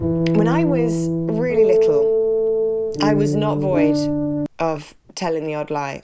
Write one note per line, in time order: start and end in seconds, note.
0.00 1.48 E3
1.48 2.95 A3
2.95 3.69 D3
3.72 4.46 D4